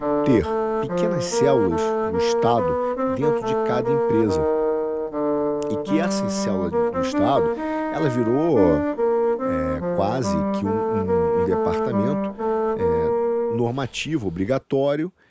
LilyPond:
\new Staff \with { instrumentName = "bassoon" } { \time 4/4 \tempo 4 = 141 d4 a4 f4 ais4 | a4 ais4 b4 c'8 ais8 | a4 ais4 dis2 | d4.~ d16 g2 ais16~ |
ais16 c'8 d'8 ais8 dis'2~ dis'16 | d'4 ais4 c'4 f4 | g4 a4 ais4 a4 | g4 a4 ais2 | }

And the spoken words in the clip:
ter pequenas células do Estado dentro de cada empresa. E que essa célula do Estado, ela virou é, quase que um, um, um departamento é, normativo, obrigatório,